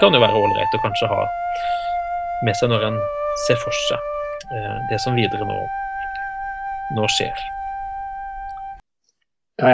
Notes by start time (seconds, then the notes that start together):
0.00 A5
0.89 F5
2.65 D5
4.41 G5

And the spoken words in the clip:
kan jo være ålreit å kanskje ha med seg når en ser for seg eh, det som videre nå, nå skjer. Ja,